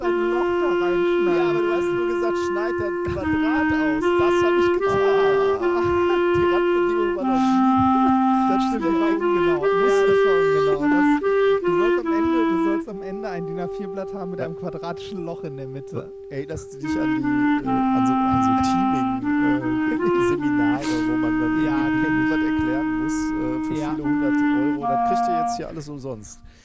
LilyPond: \new Staff \with { instrumentName = "clarinet" } { \time 4/4 \tempo 4 = 75 f'1 | dis'4 f'4 g'4 f'4~ | f'4 c'2 e'8 f'8 | g'4. d'8 g'8 f'8 e'4 |
g'1~ | g'4 dis'8 d'8 c'2 | d'8 dis'8 f'8 d'8 dis'2~ | dis'2 d'4 ais4 | }